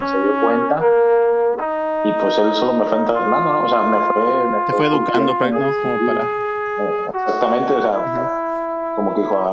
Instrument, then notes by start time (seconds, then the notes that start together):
trombone
0.00 C#4
0.79 A#3
1.59 D#4
3.14 F4
5.52 G#4
7.13 F#4
7.92 E4